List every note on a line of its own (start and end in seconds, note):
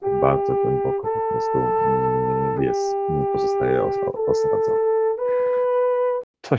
0.01 1.03 G4
1.03 2.57 A4
2.57 4.12 G4
4.15 5.18 A4
5.18 6.21 B4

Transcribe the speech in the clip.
bardzo głęboko po prostu mm, jest, pozostaje osadzony. To